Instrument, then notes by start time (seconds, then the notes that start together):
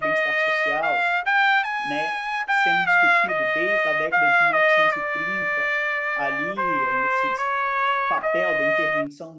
trumpet
0.01 D#5
0.82 F5
1.25 G5
1.63 G#5
2.47 G5
2.86 F5
3.28 D#5
4.11 F5
4.52 D#5
4.91 D5
6.56 C5
7.37 C#5
8.22 D#5